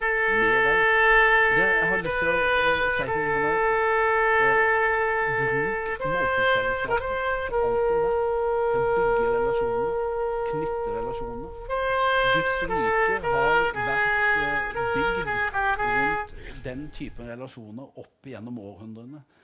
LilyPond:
\new Staff \with { instrumentName = "oboe" } { \time 4/4 \tempo 4 = 118 a'1 | b'2 a'2~ | a'2.~ a'8. c''16~ | c''4. ais'16 c''4 ais'4~ ais'16~ |
ais'1~ | ais'2. c''4~ | c''4 a'4 ais'4 gis'4~ | gis'4 ais'4 gis'8 g'8 gis'4 | }